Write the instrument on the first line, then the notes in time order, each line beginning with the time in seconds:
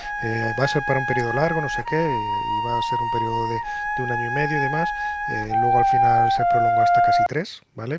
flute
0.00 G#5
1.84 A#5
3.62 G#5
5.48 G5
6.38 F5